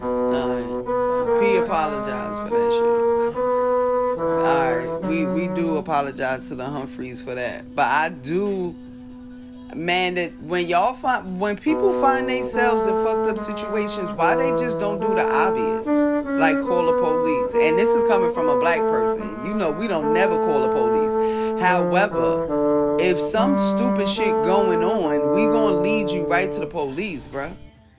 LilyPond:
\new Staff \with { instrumentName = "bassoon" } { \time 4/4 \tempo 4 = 72 b,4 b8 ais8 gis4 ais4 | b4 e4 fis4 b4~ | b1~ | b2 b,4 a4 |
gis4 e4 a4 d'8 cis'8 | b4 ais4 b8 a8 gis4 | a2 f8 e8 d4 | g4 a4 d2 | }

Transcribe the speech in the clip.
Alright. So I P apologize for that shit. to the Humphreys. For that Alright, we we do apologize to the Humphreys for that. But I do man that when y'all find when people find themselves in fucked up situations, why they just don't do the obvious? Like call the police. And this is coming from a black person. You know we don't never call the police. However, if some stupid shit going on, we gonna lead you right to the police, bruh.